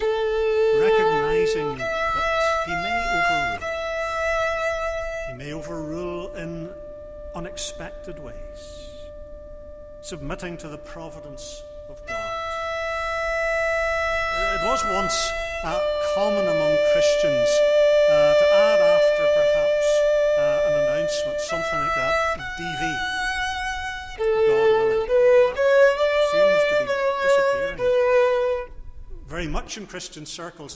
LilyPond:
\new Staff \with { instrumentName = "violin" } { \time 4/4 \tempo 4 = 67 a'2 e''4 f''4 | e''2 d''2~ | d''1~ | d''4. e''2~ e''8~ |
e''4. d''2~ d''8~ | d''1 | e''4 fis''2 a'4 | b'8 cis''8 d''4 cis''4 b'4 | }